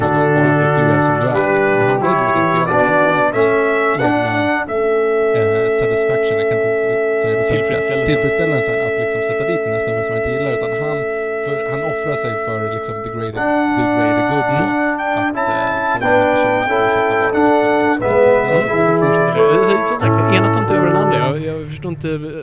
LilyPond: <<
  \new Staff \with { instrumentName = "trumpet" } { \time 4/4 \tempo 4 = 90 a'2 b'4 cis''4 | d''4 e''4 fis''4 e''4~ | e''1~ | e''1~ |
e''1 | fis''2~ fis''8 g''8 a''4 | g''2 fis''4 e''4~ | e''8 d''8 cis''4 a'2 | }
  \new Staff \with { instrumentName = "horn" } { \time 4/4 fis'2 g'2 | fis'4 a'2.~ | a'1~ | a'1~ |
a'1~ | a'1 | b'4 a'2 b'4 | gis'4 a'4 e'4 fis'4 | }
  \new Staff \with { instrumentName = "trombone" } { \time 4/4 d'2. e'4 | d'4 cis'4 d'4 cis'4~ | cis'1~ | cis'1~ |
cis'1 | d'2. e'4 | d'4 e'4 d'4 b4 | e'2 cis'4 d'4 | }
  \new Staff \with { instrumentName = "tuba" } { \time 4/4 d2 g4 fis8 e8 | b4 a4 d'4 a4~ | a1~ | a1~ |
a1 | d'2. cis'4 | b4 cis'4 d'4 gis4 | e4 a4 a,4 d4 | }
>>